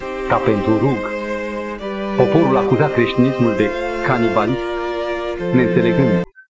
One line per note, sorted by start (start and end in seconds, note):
0.00 0.89 C4
0.00 1.81 D#4
0.00 0.88 G4
0.00 1.78 C5
0.88 1.80 G#3
0.88 1.77 C5
1.78 2.69 G3
1.78 3.58 G4
1.78 2.68 B4
1.78 2.68 D5
2.68 3.59 C4
2.68 4.46 C5
2.68 3.57 D#5
3.57 4.48 A3
3.57 5.79 F4
3.57 4.46 F5
4.46 5.38 A#3
4.46 5.36 A#4
4.46 5.36 D5
5.38 6.24 F3
5.38 6.24 A4
5.38 6.24 C5
5.79 6.24 D#4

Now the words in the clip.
ca pentru rug, poporul acuza creștinismul de canibalism, neînțelegând